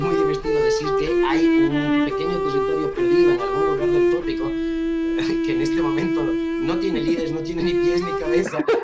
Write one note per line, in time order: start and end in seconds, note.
0.00 0.42 G4
0.44 0.83 A4
0.83 1.04 G4
1.08 1.29 F4
1.29 1.70 E4
1.70 2.09 D4
2.09 2.94 G4
2.96 3.38 F4
3.38 3.78 G4
3.78 4.20 F4
4.23 7.61 E4
7.61 8.01 F4
8.01 8.22 G4
8.25 8.44 F4